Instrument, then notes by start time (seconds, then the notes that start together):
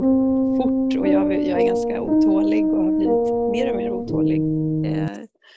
tuba
0.00 C4
1.04 D4
1.54 A#3
2.07 D#4
3.05 A#3
4.09 D#3